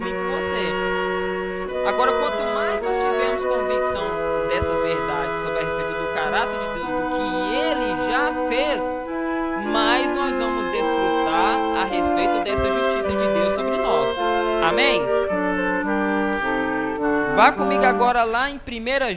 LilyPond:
<<
  \new Staff \with { instrumentName = "flute" } { \time 4/4 \tempo 4 = 106 cis''2. dis''4 | e''4 fis''8 e''8 dis''4 e''4~ | e''1 | fis''1 |
gis''2. g''4~ | g''4 f''4 e''4 d''4 | e''4 f''8 e''8 d''4. c''8 | ais'4 a'2 g'4 | }
  \new Staff \with { instrumentName = "oboe" } { \time 4/4 ais'2. b'4~ | b'4 cis''4 b'2~ | b'1~ | b'1~ |
b'2 c''2~ | c''4. b'8 c''4 b'4 | c''2~ c''8 ais'8 a'4 | g'2 fis'4 d'4 | }
  \new Staff \with { instrumentName = "clarinet" } { \time 4/4 fis'1 | gis'4 fis'2 gis'4~ | gis'1 | dis'1 |
e'4 f'2 e'4~ | e'4 f'4 g'2~ | g'4 f'4. g'8 d'4~ | d'4 dis'4 d'8 c'8 ais4 | }
  \new Staff \with { instrumentName = "bassoon" } { \time 4/4 fis2. b8 ais8 | gis4 ais4 b4 e4~ | e2. gis4 | b1 |
e'4 d'4 c'4 ais4 | a4 d'4 c'4 g4 | c'8 ais8 a4 ais4 fis4 | g4 c4 d4 g4 | }
>>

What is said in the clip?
mim e por você. Agora, quanto mais nós tivermos convicção dessas verdades sobre a respeito do caráter de Deus, do que Ele já fez, mais nós vamos desfrutar a respeito dessa justiça de Deus sobre nós. Amém? Vá comigo agora lá em 1